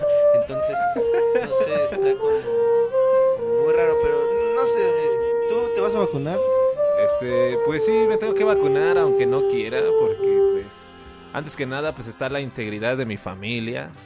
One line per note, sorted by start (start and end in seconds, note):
0.00 0.48 D5
0.50 0.72 D#5
0.72 0.96 F5
0.96 1.44 A#4
1.48 1.68 C5
1.68 1.93 D5
1.94 2.18 G4
2.19 2.43 A4
2.43 2.91 A#4
2.91 3.38 C5
3.38 6.28 A#4
6.32 6.76 C5
6.76 7.24 D5
7.28 7.51 C5
7.51 7.75 A#4
7.75 8.23 A4
8.23 9.68 G4
9.71 10.17 A4
10.17 10.66 G4